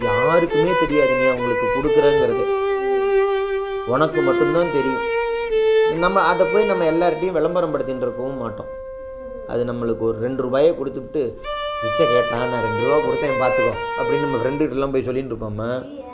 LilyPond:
\new Staff \with { instrumentName = "violin" } { \time 4/4 \tempo 4 = 131 b'4 a'8 b'8 c''4 b'4 | a'4 g'2.~ | g'4 f'4 ais'2 | a'4 ais'2. |
c''1~ | c''1~ | c''4 d''2 ais'4~ | ais'4 c''4 ais'2 | }